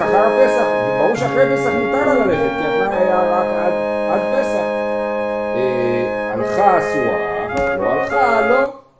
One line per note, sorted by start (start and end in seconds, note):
0.00 1.16 G#3
0.00 1.16 D#4
0.00 1.17 C5
0.00 1.14 G#5
1.14 1.72 C#3
1.14 2.90 C#4
1.14 2.33 G#4
1.14 2.30 F5
1.72 2.01 C#4
2.04 2.32 C4
2.31 2.93 A#3
2.31 2.89 A#4
2.31 2.89 G5
2.89 7.52 G#3
2.89 6.36 D#4
2.89 7.50 C5
2.89 6.37 G#5
6.36 7.78 G#4
6.36 7.48 D#5
7.48 8.66 C#4
7.48 7.80 C#5
7.48 7.77 F5
7.78 8.07 F#4
7.78 8.08 C5
7.78 8.09 D#5
8.08 8.66 G#4
8.08 8.65 C#5
8.08 8.66 F5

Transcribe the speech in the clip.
אחר הפסח, וברור שאחרי פסח מותר לה ללכת, כי התנאי היה רק עד, עד פסח. אה, הלכה אסורה, לא הלכה, לא,